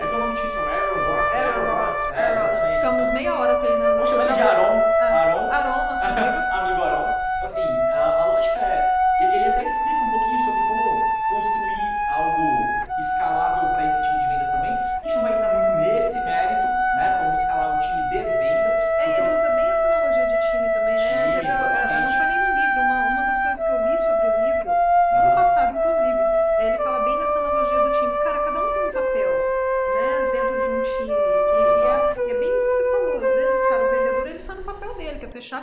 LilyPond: \new Staff \with { instrumentName = "flute" } { \time 4/4 \tempo 4 = 56 d''2 e''4 d''4 | e''4 fis''2 e''4 | fis''4 a''2 gis''4 | fis''2 e''4 fis''4~ |
fis''4 e''2. | g''2 e''4 f''4 | e''4 d''2 c''4~ | c''4 d''4 b'4 c''4 | }